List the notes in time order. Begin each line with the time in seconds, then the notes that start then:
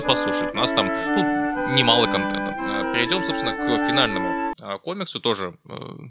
0.00 B3 D4 G#4 D5
0.51 C#4 E4 A4 E5
1.03 D4 F#5
1.53 B3 B4 G5
2.04 G3
2.55 C4 E4 C5
2.80 A#4
3.04 C#4 A4 A5
3.30 G5
3.55 D4 F#5
3.80 G5
4.05 C#4 E4 A5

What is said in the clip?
послушать. У нас там ну, немало контента. Перейдем, собственно, к финальному финальному а, комиксу, тоже э,